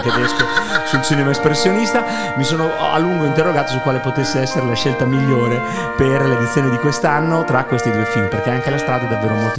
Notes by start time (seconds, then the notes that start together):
0.00 D4 F4 A#4 A#5
0.64 D#4 G5
1.30 A#3 D4 F5
2.57 D#4 G5
3.20 D#3
3.84 D#4
4.15 D4
4.48 C4 C5
4.80 A#3
5.11 A3 F4 F5
5.73 A#3 A#4 D5
7.02 D4 F4 A#4
7.65 A#4 D5 F5
8.30 D#4 D#5 G5
8.64 D4
8.95 C4 D#4
9.26 A#3 D5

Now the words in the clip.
tedesco sul cinema espressionista. Mi sono a lungo interrogato su quale potesse essere la scelta migliore per l'edizione di quest'anno tra questi due film, perché anche la strada è davvero molto